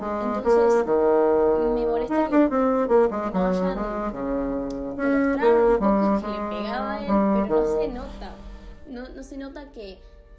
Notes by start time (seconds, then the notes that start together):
0.00 G#3
0.43 A#3
0.85 D#3
2.08 D#4
2.30 D4
2.50 C4
2.88 A#3
3.10 G#3
3.33 F#3
3.74 G#3
4.12 C#3
4.96 C#4
5.40 A#3
5.79 G3
6.21 G#3
7.07 G3
7.47 D#3